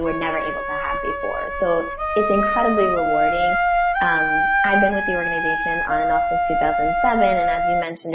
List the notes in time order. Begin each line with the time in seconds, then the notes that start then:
0.04 C#5
1.97 D#5
2.96 F5
3.93 G5
4.89 G#5
5.88 F5